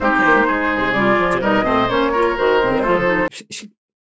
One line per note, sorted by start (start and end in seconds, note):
0.00 0.23 C4
0.00 0.94 D#4
0.00 0.47 G4
0.00 0.92 C5
0.25 0.49 A#3
0.47 0.94 G#3
0.47 1.41 G#4
0.92 1.17 G3
0.92 1.42 F4
0.92 1.39 D5
1.18 1.40 F3
1.40 1.64 G3
1.40 1.63 D#4
1.40 1.64 A#4
1.40 1.89 D#5
1.63 1.88 A3
1.63 1.87 C4
1.63 2.12 C5
1.89 2.36 A#3
1.89 2.12 C#4
1.89 2.36 C#5
2.12 2.36 F4
2.12 2.81 A#4
2.36 2.86 D#3
2.36 2.60 F#4
2.36 3.28 C5
2.62 2.85 C4
2.81 3.28 F3
2.81 3.05 F4
2.81 3.28 A4
3.05 3.28 D#4